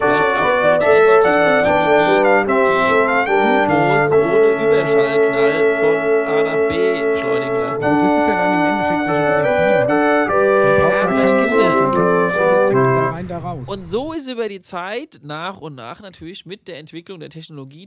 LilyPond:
<<
  \new Staff \with { instrumentName = "trumpet" } { \time 4/4 \tempo 4 = 146 d''2 e''4 fis''4 | g''4. f''8 e''4. f''8 | g''4 f''4 e''2~ | e''1~ |
e''2. fis''4~ | fis''2. g''4 | fis''4 d''2 e''4~ | e''4 d''2 c''4 | }
  \new Staff \with { instrumentName = "horn" } { \time 4/4 a'4 b'8 d''4 cis''8 d''4~ | d''4 b'4 g'4 a'4 | ais'4 a'2.~ | a'1~ |
a'1~ | a'2 d''2~ | d''4 b'2 c''4 | e'4 a'4 g'2 | }
  \new Staff \with { instrumentName = "trombone" } { \time 4/4 fis'2 a'2 | d'2 c'2 | d'2 cis'2~ | cis'1~ |
cis'2. d'4~ | d'2 a'4 b'4 | a'4 g'2. | c'2 b4 e'4 | }
  \new Staff \with { instrumentName = "tuba" } { \time 4/4 d'8 cis'8 b4 a4 d'8 c'8 | b8 a8 g4 c'4 a4 | g4 d4 a2~ | a1~ |
a2. d'4~ | d'2~ d'8 cis'8 b8 cis'8 | d'4 g2 c'4 | a8 g8 f4 g4 c4 | }
>>